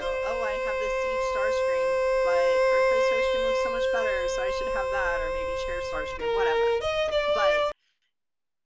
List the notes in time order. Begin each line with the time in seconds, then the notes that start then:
0.00 C5
6.19 A#4
6.80 D#5
7.11 D5